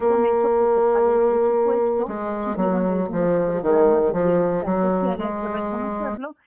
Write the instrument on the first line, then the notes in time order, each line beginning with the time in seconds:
bassoon
0.00 A#3
2.07 G#3
2.56 F#3
3.12 F3
3.62 D#3
4.12 F3
4.65 F#3
5.18 G#3